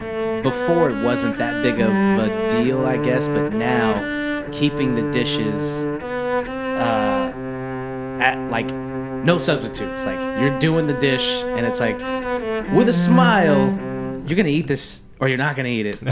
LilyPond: \new Staff \with { instrumentName = "cello" } { \time 4/4 \tempo 4 = 135 a4 b4 cis'4 d'4 | g4 a4 d2 | a4 d'4 d2~ | d4. b4 c'4.~ |
c'8 c2.~ c8~ | c2 c'2 | b2. c'8 b8 | a8 g8 f4 g4 c4 | }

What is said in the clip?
before it wasn't that big of a deal, I guess, but now keeping the dishes uh, at like no substitutes. Like you're doing the dish, and it's like with a smile, you're gonna eat this or you're not gonna eat it.